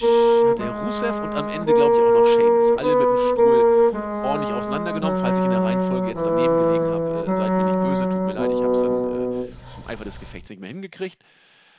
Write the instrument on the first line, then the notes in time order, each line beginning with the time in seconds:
bassoon
0.00 A#3
0.58 G#3
1.65 A#3
2.81 B3
3.36 A#3
3.91 G#3
5.01 F#3
6.14 E3
7.25 F#3
8.34 B2